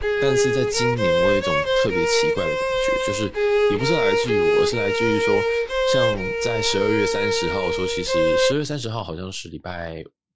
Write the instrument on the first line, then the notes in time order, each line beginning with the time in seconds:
violin
0.01 G#4
0.73 A#4
0.97 C5
1.41 C#5
1.64 C5
1.89 A#4
2.35 C5
3.34 G#4
3.78 A#4
4.27 G#4
4.71 A#4
5.68 C5
6.17 A#4
8.07 C5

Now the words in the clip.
但是在今年，我有一种特别奇怪的感觉，就是也不是来自于我，而是来自于说，像在十二月三十号说，其实十二月三十号好像是礼拜